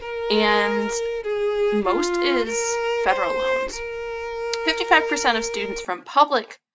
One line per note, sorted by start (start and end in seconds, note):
0.00 1.23 A#4
1.23 1.84 G#4
1.84 2.45 F4
2.45 3.07 A#4
3.07 3.69 C5
3.71 5.85 A#4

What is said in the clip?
And most is federal loans. 55% of students from public